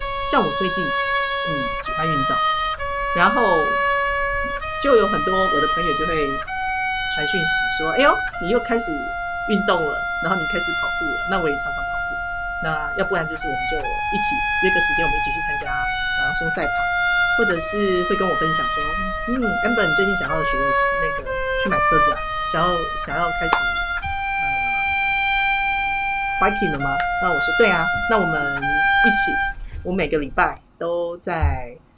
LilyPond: \new Staff \with { instrumentName = "oboe" } { \time 4/4 \tempo 4 = 65 cis''2 dis''4 cis''4~ | cis''4 dis''2 fis''4~ | fis''4 f''2.~ | f''2~ f''8 fis''8 gis''4~ |
gis''4 fis''4 f''4 dis''4~ | dis''4 f''4 cis''4 c''8 d''8 | dis''4 f''4 g''2~ | g''4 f''2 g''4 | }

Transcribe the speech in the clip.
像我最近，嗯，喜欢运动。”然后就有很多我的朋友就会传讯息说：“哎呦，你又开始运动了，然后你开始跑步了。”那我也常常跑步。那要不然就是我们就一起约个时间，我们一起去参加马拉松赛跑，或者是会跟我分享说，嗯，amber 你最近想要学那个去买车子啊，想要想要开始 呃 biking 了吗？那我说对啊，那我们一起，我每个礼拜都在